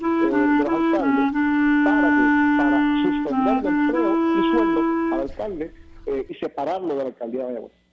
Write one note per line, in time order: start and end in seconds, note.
0.00 0.30 E4
0.30 0.63 D4
0.65 0.98 E4
0.98 1.31 C#4
1.32 3.28 D4
3.28 3.61 C4
3.62 3.92 D4
3.92 5.24 E4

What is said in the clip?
de los Alcaldes, para que para suspender de empleo y sueldo al alcalde y separarlo de la alcaldía de Mayagüez.